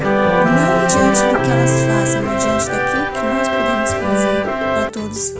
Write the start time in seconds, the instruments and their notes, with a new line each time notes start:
0.00 double bass G3, cello B3, oboe G4, clarinet D5
0.24 double bass F3
0.44 double bass E3, cello C4, clarinet E5
0.66 double bass F3
0.90 double bass G3, clarinet D5
1.13 cello B3
1.34 double bass C3, cello E4, clarinet C5
2.21 double bass C4, cello G4, oboe C5, clarinet E5
2.65 double bass B3, oboe D5, clarinet G5
3.09 double bass C4, oboe C5, clarinet E5
4.00 double bass G3, oboe B4, clarinet D5
4.45 double bass C4, oboe C5, clarinet E5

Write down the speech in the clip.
Não diante do que elas fazem, mas diante daquilo que nós podemos fazer para todos